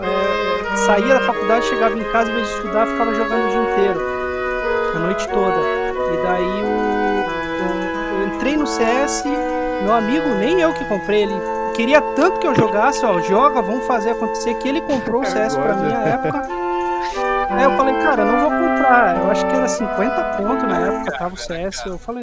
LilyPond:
<<
  \new Staff \with { instrumentName = "flute" } { \time 4/4 \tempo 4 = 91 dis''1 | e''4 fis''4 dis''4. e''8 | fis''8 e''16 fis''16 dis''4 fis''4 gis''4~ | gis''4 fis''2 gis''4~ |
gis''4 a''2.~ | a''2. g''4~ | g''4 a''4 g''4. f''8 | e''4 d''4 e''4 a'4 | }
  \new Staff \with { instrumentName = "oboe" } { \time 4/4 c''4 ais'8 c''8 cis''4 c''4 | cis''2 b'2 | cis''4 b'2.~ | b'4 cis''4 b'2~ |
b'4 c''2.~ | c''1~ | c''2 d''8 b'8 c''8 d''8 | g'4 a'4 b'4 e'4 | }
  \new Staff \with { instrumentName = "clarinet" } { \time 4/4 gis'4 ais'4 gis'8 g'8 gis'4~ | gis'4 fis'2 gis'4 | fis'2 dis'4 e'4~ | e'2 dis'4 e'4~ |
e'1~ | e'1~ | e'4 f'4 g'8 f'8 e'8 d'8 | c'2 b4 c'4 | }
  \new Staff \with { instrumentName = "bassoon" } { \time 4/4 gis4 g4 dis4 gis4 | cis'4 ais4 b4 ais8 gis8 | ais4 b4 b,4 e8 fis8 | gis4 a4 b4 e4~ |
e4 a2.~ | a2. c'4~ | c'4 f'4 b8 g8 a8 b8 | c'4 fis4 gis4 a4 | }
>>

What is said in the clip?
é, é, saía da faculdade, chegava em casa, em vez de estudar, ficava jogando o dia inteiro, a noite toda. E daí o, o eu entrei no CS, meu amigo, nem eu que comprei, ele queria tanto que eu jogasse, ó, joga, vamos fazer acontecer, que ele comprou o CS para mim na época. É, eu falei, cara, não vou comprar. Eu acho que era 50 conto na época, tava o CS. Eu falei,